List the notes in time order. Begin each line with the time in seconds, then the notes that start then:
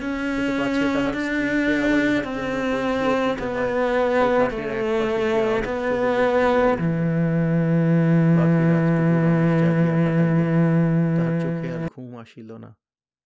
0.00 C#4
1.13 D4
2.23 C4
3.39 B3
4.50 A3
5.64 B3
6.78 E3